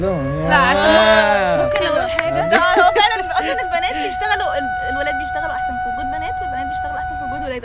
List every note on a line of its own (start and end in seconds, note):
0.00 1.00 C#5
1.02 1.98 D5
1.98 2.97 E5
2.97 7.47 F#5